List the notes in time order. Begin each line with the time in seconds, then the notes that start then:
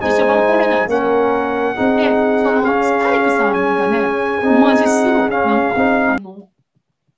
0.00 G#3 D#4 C5 G#5
0.86 A#3 C#4 A#4 F#5
1.74 C4 D#4 G#4
2.64 C#4 F5
3.53 G#5
4.41 C4 D#4
4.85 F#5
5.28 C#4 F5
5.74 C4 D#4